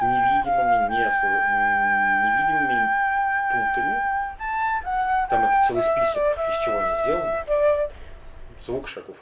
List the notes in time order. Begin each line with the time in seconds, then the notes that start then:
0.00 G5
0.44 F5
0.88 G5
4.38 A5
4.83 F#5
5.28 G5
5.74 E5
6.14 D5
6.36 E5
7.47 D5